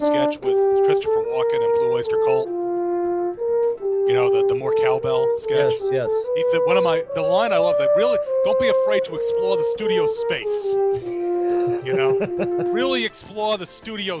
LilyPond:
\new Staff \with { instrumentName = "horn" } { \time 4/4 \tempo 4 = 147 d'4 g'4. a'8 ais'4~ | ais'4 a'4 f'2~ | f'16 ais'4 g'2 a'8.~ | a'16 ais'4 a'4 g'8 a'8 b'8.~ |
b'4~ b'16 cis''4 d''4.~ d''16~ | d''16 c''2 ais'4.~ ais'16 | a'4 ais'8 gis'8 g'4 f'4~ | f'4 g'4 f'2 | }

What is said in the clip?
sketch with Christopher Walken and Blue Oyster Cult. You know the the more cowbell sketch. yes yes He said one of my the line I love that really don't be afraid to explore the studio space. You know, really explore the studio